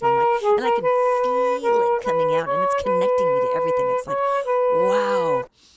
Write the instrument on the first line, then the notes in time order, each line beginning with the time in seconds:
saxophone
0.01 A#4
0.40 G#4
0.62 A#4
0.81 B4
1.61 A#4
2.03 B4
2.43 C#5
2.82 B4
4.04 C#5
4.43 B4